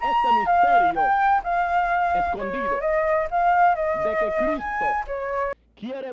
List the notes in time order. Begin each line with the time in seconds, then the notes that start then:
0.00 A#5
0.45 F5
0.95 G5
1.43 F5
2.38 C#5
2.80 D#5
3.30 F5
3.75 D#5
4.57 G#5
5.07 C#5